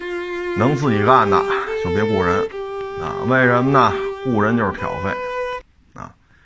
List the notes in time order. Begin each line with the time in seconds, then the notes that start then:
0.00 F4
0.84 G4
1.66 A4
2.51 G4
4.77 B4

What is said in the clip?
能自己干的就别雇人啊，为什么呢？雇人就是挑费。啊